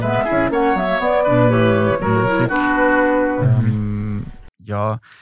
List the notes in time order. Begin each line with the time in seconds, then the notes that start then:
0.00 G#3 B3 B4 E5
0.24 E4 G#4
0.30 C#4
0.50 A#3 C#4 C#5 F#5
0.74 F#3 B3 E5
0.87 A#3
0.98 B3 D5
1.23 D4 B4
1.48 E3 G4 C#5
1.99 F#3 F#4 A#4
2.26 E4
2.48 B3 D4 F#4 B4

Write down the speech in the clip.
hineinfließt? Mm, Musik. Mhm. Ähm, ja,